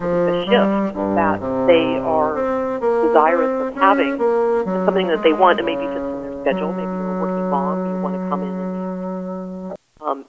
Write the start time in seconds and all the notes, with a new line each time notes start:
0.00 F3
0.45 G3
0.94 G2
1.39 C3
2.34 C4
2.80 A#3
3.25 C4
3.75 C#4
4.18 A#3
4.64 F#3
5.12 G#3
5.59 C#3
6.49 F#3